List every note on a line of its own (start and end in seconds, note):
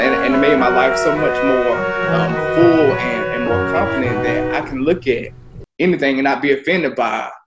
0.00 0.29 A#3
0.00 0.58 C#4
0.00 0.29 C#5
0.00 0.29 F#5
0.29 0.57 G#3
0.29 0.59 B4
0.29 0.58 E5
0.57 1.15 F#3
0.57 3.76 F#4
0.57 1.15 A#4
0.57 0.87 F#5
0.88 1.16 E5
1.15 1.75 B3
1.15 1.72 B4
1.15 1.74 D#5
1.72 2.04 F#3
1.72 2.30 A#4
1.72 2.30 C#5
2.06 2.31 E3
2.30 2.59 D#3
2.30 3.49 B4
2.30 2.87 D#5
2.59 2.88 B2
2.88 3.46 F#3
2.88 4.04 C#5
3.48 4.04 F#2
3.48 4.04 A#4
3.76 4.05 E4
4.04 4.62 B2
4.04 4.64 D#4
4.04 4.62 F#4
4.04 4.62 B4